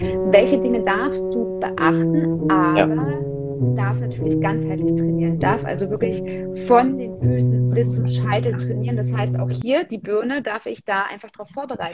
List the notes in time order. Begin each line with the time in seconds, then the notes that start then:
0.00 F#3
1.77 E3
2.40 D#3
2.99 C#3
3.59 B2
4.21 D#3
4.78 E3
5.41 C#3
6.00 F#3
7.22 B2